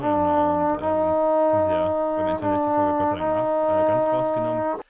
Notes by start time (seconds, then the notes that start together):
0.00 D4
0.80 D#4
2.40 D4
3.17 D#4